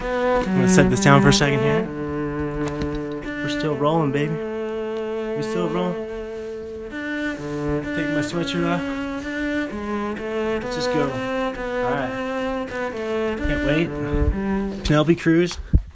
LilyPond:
\new Staff \with { instrumentName = "cello" } { \time 4/4 \tempo 4 = 130 b4 fis4 g4 a4 | d2. d'4 | a1~ | a2. d'4 |
d4 d'4 cis'2 | d'4 gis4 a4 b4 | c'4 b4 c'4. b8 | a4 d'4 d4 g4 | }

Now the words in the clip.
I'm gonna set this down for a second here. We're still rolling, baby. We still rolling. Take my sweatshirt off. Let's just go. All right. Can't wait. Penelope Cruz.